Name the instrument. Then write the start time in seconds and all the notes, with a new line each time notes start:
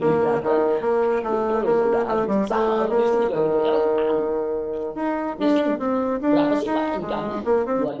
bassoon
0.00 A#3
0.43 D#3
0.81 A#3
1.23 A3
1.64 A#3
2.07 A3
2.27 G3
2.49 A3
2.89 A#3
3.33 D#3
4.94 D#4
5.39 D4
5.78 C4
6.21 D4
6.65 D#4
7.01 G#3
7.44 A#3
7.65 C4